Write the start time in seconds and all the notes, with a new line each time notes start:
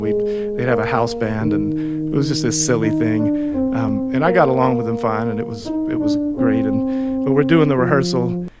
0.00 G#3
0.67 A#3
1.41 D#3
2.82 D#4
3.17 D4
3.53 C4
4.23 A#3
5.65 D#4
5.99 D4
6.37 C4
7.76 F3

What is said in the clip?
we'd they'd have a house band and it was just this silly thing. Um, and I got along with them fine and it was it was great and but we're doing the rehearsal